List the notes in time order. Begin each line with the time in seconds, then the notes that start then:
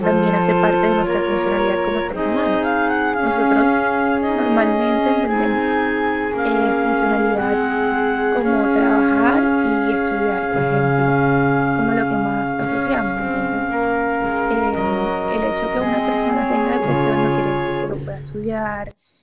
0.00 F3 F4 A4 C5
1.04 A#3 A#4 C#5
2.12 C4 D#4 G#4 D#5
2.63 F5
2.88 F#5
3.14 C#4 F5
4.21 D#4 D#5
4.76 C#4
5.27 C4 D#4 G#5
6.31 A#3 C#4 F5
7.36 G#3 C4 F#5
8.42 C#4 F5
10.53 C#3
12.65 C#4
13.19 C4
13.69 A#3 A#4
14.22 G#3
14.73 F#3 D#5
15.80 G#3 C4 G#4
16.34 C#5
16.84 C#3 F4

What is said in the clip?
también hace parte de nuestra funcionalidad como seres humanos. Nosotros normalmente entendemos eh, funcionalidad como trabajar y estudiar, por ejemplo. Es como lo que más asociamos. Entonces, em, el hecho que una persona tenga depresión no quiere decir que no pueda estudiar,